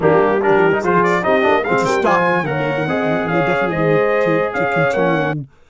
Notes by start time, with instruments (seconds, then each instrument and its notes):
0.00 tuba G3, trombone A#3, horn D4, trumpet G4
0.41 trombone D4, horn G4, trumpet A#4
0.73 trombone D#4
0.80 tuba F3, trombone F4, horn G#4, trumpet C5
1.03 trumpet D5
1.22 tuba C4, trombone D#4, horn G4, trumpet D#5
1.41 tuba A#3, trombone D4
1.63 tuba G#3, trombone C4, horn G#4, trumpet F5
1.84 tuba G3, horn A#4, trumpet G5
2.03 tuba F3, trombone F4, horn C5, trumpet G#5
2.44 tuba A#3, trombone A#4, horn C#5, trumpet F#5
2.86 tuba C4, trombone G#4, horn D#5
3.27 tuba C#4, horn C#5, trumpet F5
3.70 tuba G#3, horn C5, trumpet D#5
4.53 tuba C#4, horn C#5, trumpet F5
4.93 tuba A#3, trombone C#4, trumpet F#5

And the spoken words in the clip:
I mean, I, I think it's it's it's a start that they've made, and, and, and they definitely need to to continue on